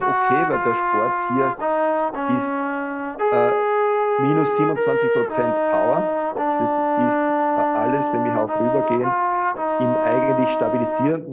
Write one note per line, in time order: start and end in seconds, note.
0.00 0.52 F#4
0.52 1.58 F4
1.60 2.13 D#4
2.14 3.18 C#4
3.18 4.75 G#4
4.75 5.28 A#4
5.29 6.35 D#4
6.37 8.47 D4
8.47 9.00 D#4
9.02 9.55 F4
9.56 11.12 D#4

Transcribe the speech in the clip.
okay, weil der Sport hier ist äh, minus 27 Prozent Power. Das ist alles, wenn wir auch rübergehen, im eigentlich stabilisierenden